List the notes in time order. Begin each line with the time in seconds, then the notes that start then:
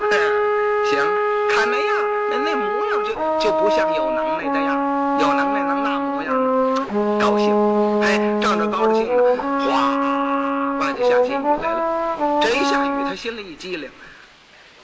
0.00 G#4
3.16 D#4
4.41 C#4
6.25 C4
6.89 G#3
8.76 A3
9.06 B3
9.41 C#4
10.97 B3
11.27 C#4
11.42 D4
11.60 E4
12.18 D4
12.53 C#4